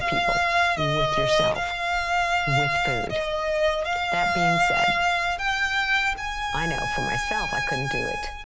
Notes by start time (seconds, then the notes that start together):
0.00 F5
0.76 D#5
1.55 F5
3.09 D#5
3.84 F5
5.38 G5
6.17 G#5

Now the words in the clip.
people, with yourself, with food. That being said, I know for myself, I couldn't do it